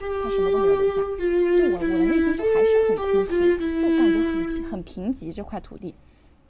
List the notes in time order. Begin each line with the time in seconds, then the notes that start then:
0.00 G4
1.18 F4
1.80 E4
2.38 A4
2.97 G4
3.29 F4
3.59 E4